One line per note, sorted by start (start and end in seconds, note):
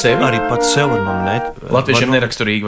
0.00 0.53 A3
0.00 0.28 F4
0.00 0.53 C5
0.00 1.01 F5
0.30 0.54 D#4
0.53 1.03 A#3
0.53 1.02 D4
0.53 1.54 A#4
1.02 1.54 D#3
1.02 1.52 A#3
1.02 1.55 G5